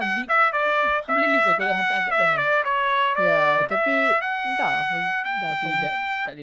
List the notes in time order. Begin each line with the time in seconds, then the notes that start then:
0.00 F#5
0.28 E5
0.52 D5
1.08 E5
1.59 F#5
2.11 E5
2.37 D5
2.64 C#5
3.15 D5
3.70 E5
4.21 F#5
5.24 G5